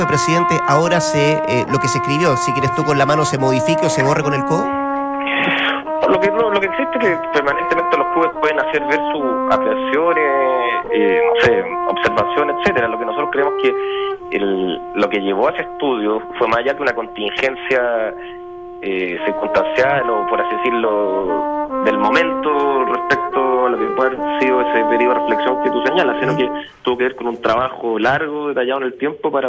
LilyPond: \new Staff \with { instrumentName = "trombone" } { \time 4/4 \tempo 4 = 72 f'4 dis'4 f'2 | dis'4 cis'2 dis'4 | e'4 f'4 dis'8 d'8 c'4 | f'4 ais4 f'2 |
g'4 f'2.~ | f'2. dis'4 | f'4 dis'8 d'8 c'4 f'4 | fis'8 g'8 d'2. | }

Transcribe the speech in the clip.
de Presidentes ahora se, eh, lo que se escribió, si quieres tú con la mano, se modifique o se borre con el codo? Lo que, no, lo que existe es que permanentemente los clubes pueden hacer ver sus apreciaciones, eh, no sé, observaciones, etcétera. Lo que nosotros creemos que el, lo que llevó a ese estudio fue más allá que una contingencia eh, circunstancial o, por así decirlo, del momento respecto a lo que puede haber sido ese periodo de reflexión que tú señalas, sino que tuvo que ver con un trabajo largo, detallado en el tiempo, para